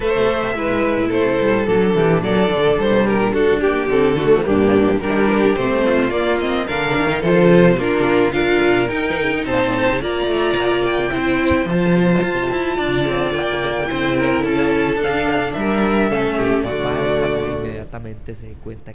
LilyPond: <<
  \new Staff \with { instrumentName = "violin" } { \time 4/4 \tempo 4 = 108 e''2 c''4 a'4 | d''4 c''8 ais'8 a'8 g'8 a'4 | g'4 ais'4 c''4 d''8 dis''8 | f''4 c''4 ais'4 f''4 |
g''4 a''4 ais''4. g''8~ | g''4 a''2. | g''2 a''4 f''4 | e''2 d''2 | }
  \new Staff \with { instrumentName = "violin" } { \time 4/4 c''4 b'4 a'4. g'8 | a'4. g'8 fis'8 g'4 fis'8 | d'4 g'4. f'4. | ais'4 a'4 f'4 ais'4~ |
ais'4 c''4 d''2 | c''2. d''4~ | d''4 c''8 ais'8 a'2 | ais'4 a'8 g'8 fis'2 | }
  \new Staff \with { instrumentName = "viola" } { \time 4/4 a'4 e'2 d'4~ | d'2~ d'8 ais8 c'8 a8 | ais4 d'4 c'4 ais8 c'8 | d'8. dis'16 f'4 d'4 f'4 |
dis'2 f'2 | e'4 f'2.~ | f'4 e'2 d'4~ | d'4 cis'4 a2 | }
  \new Staff \with { instrumentName = "cello" } { \time 4/4 a4 gis4 a8 g8 fis8 e8 | fis8 d8 g4 d'4 d4 | g,4 g4 a4 ais4 | d8 dis8 f4 ais4 d'4 |
dis'4 c'4 ais8 a8 ais4 | c'4 f4 f'8 e'8 d'8 c'8 | ais4 c'4 cis'4 d'4 | g4 a4 d2 | }
>>